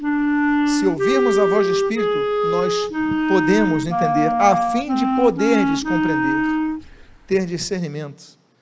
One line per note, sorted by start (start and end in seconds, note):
0.00 0.96 D4
0.96 1.93 G4
1.93 2.90 G#4
2.90 3.87 D#4
3.87 4.84 A#3
4.85 5.33 C4
5.34 5.82 C#4
5.82 6.78 D#4